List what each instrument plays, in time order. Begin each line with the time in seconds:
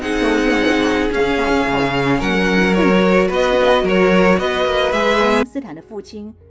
0.00 cello C4, viola D#4, violin G#4 F#5
1.09 viola C#4, cello C#4, violin F5
1.66 cello C#3
2.19 cello F#3, violin A#4 F#5
2.74 viola F#4, violin C#5
3.28 cello B3, violin B4 D#5
3.83 cello F#3, violin A#4 C#5
4.38 cello B3, violin B4 D#5
4.65 cello A#3
4.91 cello G#3, viola G#4, violin E5